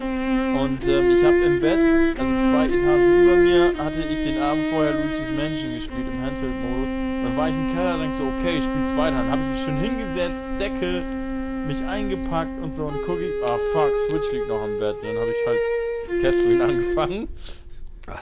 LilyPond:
\new Staff \with { instrumentName = "viola" } { \time 4/4 \tempo 4 = 112 c'4. f'4. e'4 | c'4 f'2 dis'4~ | dis'2. c'4~ | c'1~ |
c'1~ | c'1 | gis'1 | ais'2 f'2 | }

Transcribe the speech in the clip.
Und ähm, ich habe im Bett, also zwei Etagen über mir, hatte ich den Abend vorher Luigi's Mansion gespielt im Handheld-Modus. Und dann war ich im Keller, dachte so, okay, ich spiel's weiter. Dann habe ich mich schön hingesetzt, Decke, mich eingepackt und so und gucke ich, ah fuck, Switch liegt noch am Bett. Und dann habe ich halt Catherine angefangen. Ach